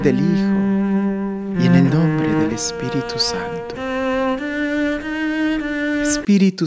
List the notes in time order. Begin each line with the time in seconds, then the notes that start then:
0.00 G3
1.54 F3
1.89 D#3
2.50 A#3
3.76 C4
4.38 D4
5.01 D#4
5.60 D4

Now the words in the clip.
del Hijo y en el nombre del Espíritu Santo. Espíritu